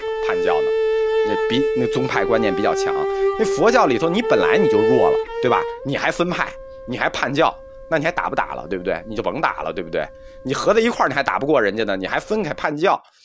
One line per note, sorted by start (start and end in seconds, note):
0.00 2.11 A4
2.11 4.21 G4
4.21 5.26 A4
5.26 5.78 A#4
5.79 12.63 C5